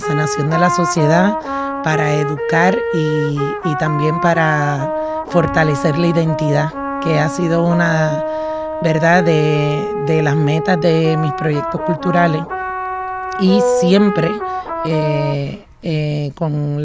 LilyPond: \new Staff \with { instrumentName = "trombone" } { \time 4/4 \tempo 4 = 125 gis'4 f'4 dis'4 cis'4 | gis'4 ais'2 gis'8 fis'8 | f'4 fis'4 dis'4 cis'4~ | cis'4 dis'4 cis'2 |
dis'2. gis'4~ | gis'2. fis'4 | e'8 dis'8 cis'4 fis'2 | b4 gis'4 fis'8 e'8 dis'4 | }